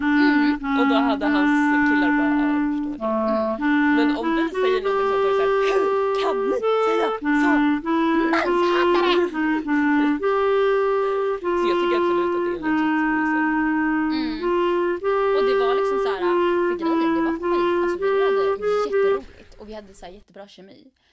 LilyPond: \new Staff \with { instrumentName = "clarinet" } { \time 4/4 \tempo 4 = 100 d'4 cis'4 d'2~ | d'4 a4 d'4 e'8 fis'8 | g'2. a'4 | d'4 e'4 f'4. dis'8 |
d'4 g'2 f'4~ | f'4 dis'2. | f'4 g'2 f'4 | e'4 f'4 g'4 gis'8 g'8 | }